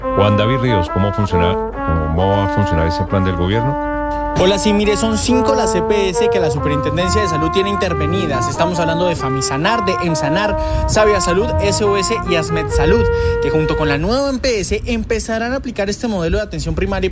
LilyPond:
\new Staff \with { instrumentName = "trombone" } { \time 4/4 \tempo 4 = 137 c'4. d'8 e'4 a4 | cis'4 d'2 cis'4 | d'2. cis'4 | a2 ais4 c'4 |
f'2 g'4 f'8 dis'8 | d'4 g'4 f'4 dis'4~ | dis'4 f'4 dis'4 f'4 | g'8 gis'8 ais'2. | }